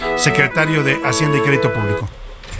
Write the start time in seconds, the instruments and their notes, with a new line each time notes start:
0.00 bassoon E3, clarinet B3, viola G#4, trumpet E5
0.25 bassoon F#3, viola A4
0.49 bassoon G#3, clarinet E4, trumpet B4, viola B4
1.00 bassoon A3, trumpet C#5
1.25 viola A4
1.50 bassoon E3, trumpet B4
1.76 viola G#4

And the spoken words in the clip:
secretario de Hacienda y Crédito Público.